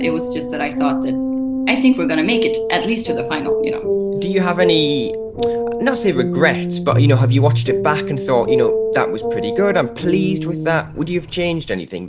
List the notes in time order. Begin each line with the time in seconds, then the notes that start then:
0.00 B3
0.74 C4
2.28 A3
3.06 A#3
3.43 A3
3.83 G3
4.57 A3
5.37 A#3
6.13 F3
6.90 A#2
7.65 G3
8.44 A3
9.21 A#3
9.99 D#3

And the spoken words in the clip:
It was just that I thought that I think we're going to make it at least to the final, you know. Do you have any, not say regrets, but, you know, have you watched it back and thought, you know, that was pretty good. I'm pleased with that. Would you have changed anything?